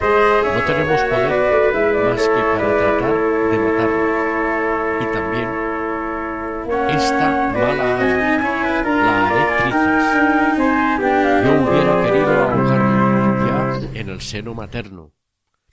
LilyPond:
<<
  \new Staff \with { instrumentName = "flute" } { \time 4/4 \tempo 4 = 139 dis''4 e''4 fis''8 e''8 d''4 | e''8 d''8 cis''4 d''4 cis''4~ | cis''1~ | cis''2.~ cis''8 fis''8~ |
fis''4. d''8 dis''8 gis''4.~ | gis''8 ais''4. gis''8 g''4.~ | g''8 gis''4 g''8 f''8 dis''8 d''4~ | d''4 c''2. | }
  \new Staff \with { instrumentName = "trumpet" } { \time 4/4 c''4 cis''2 b'4~ | b'4 a'4 b'4 a'4~ | a'1~ | a'2.~ a'8 cis''8~ |
cis''4. b'4 dis''4 cis''8 | b'8 ais'4 d''4 ais'4.~ | ais'8 c''4 g'4. gis'4 | g'8 f'8 e'2. | }
  \new Staff \with { instrumentName = "cello" } { \time 4/4 gis'2 fis'2 | e'1~ | e'1~ | e'2.~ e'8 cis'8~ |
cis'4. fis'4. dis'8 e'8~ | e'8 f'2 dis'4.~ | dis'4. d'4 c'4. | b4 g2. | }
  \new Staff \with { instrumentName = "tuba" } { \time 4/4 gis4 cis'8 b8 ais4 b8 a8 | gis4 a4 gis4 a4~ | a1~ | a2.~ a8 ais8~ |
ais4. b4 c'4 cis'8~ | cis'8 d'4 ais4 dis'4 d'8~ | d'8 c'4 b4 c'8 f4 | g4 c2. | }
>>